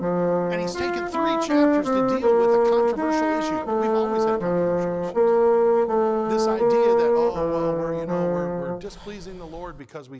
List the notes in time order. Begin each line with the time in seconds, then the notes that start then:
0.00 F3
0.73 F4
1.12 E4
1.48 D4
1.84 C4
2.21 A#3
2.96 D#4
3.66 A3
4.39 F3
5.14 A#3
5.87 A3
6.58 A#3
7.34 E3
8.06 F3